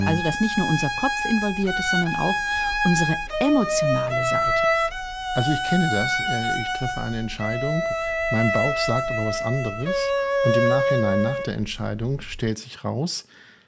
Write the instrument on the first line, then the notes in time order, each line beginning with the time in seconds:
violin
0.00 G#5
1.66 F#5
2.05 G#5
3.29 D#5
4.10 E5
4.90 F#5
7.39 E5
9.85 C#5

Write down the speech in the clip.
Mhm. Also dass nicht nur unser Kopf involviert ist, sondern auch unsere emotionale Seite. Also ich kenne das. Äh, ich treffe eine Entscheidung, mein Bauch sagt aber was anderes und im Nachhinein nach der Entscheidung stellt sich raus,